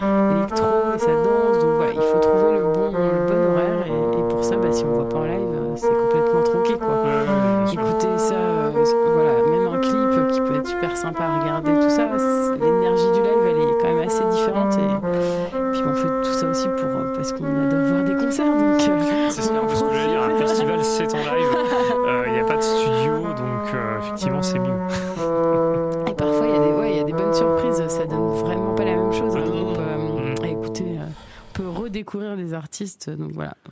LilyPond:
\new Staff \with { instrumentName = "bassoon" } { \time 4/4 \tempo 4 = 62 g8 a8 ais4 dis4 f4 | ais,2 ais4 a8 g8 | a4 ais4 c'4 f'8 e'8 | d'8 c'8 ais4. a8 g8 f8 |
c'2 cis'4 d'4 | a2 b4 a4 | gis4 fis4 e4 d4 | e4 a,2. | }